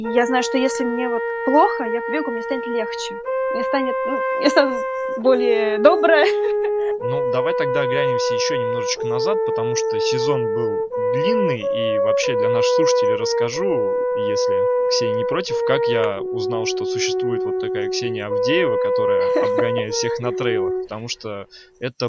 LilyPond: \new Staff \with { instrumentName = "horn" } { \time 4/4 \tempo 4 = 92 ais'1~ | ais'4 c''2. | gis'2~ gis'8. b'4~ b'16~ | b'4.~ b'16 a'2~ a'16~ |
a'8. b'4 cis''4 b'4~ b'16~ | b'16 ais'8 b'2. ais'16~ | ais'8. fis'2.~ fis'16 | b'2~ b'8 ais'8 fis'4 | }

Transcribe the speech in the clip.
я знаю, что если мне вот плохо, я побегу, мне станет легче. Мне станет, ну, я стану более добрая, Ну, давай тогда оглянемся еще немножечко назад, потому что сезон был длинный, и вообще для наших слушателей расскажу, если Ксения не против, как я узнал, что существует вот такая Ксения Авдеева, которая обгоняет всех на трейлах, потому что это